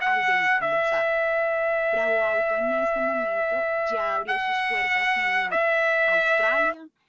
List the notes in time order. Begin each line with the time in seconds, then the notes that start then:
0.00 F#5
0.60 E5
4.27 F#5
5.51 E5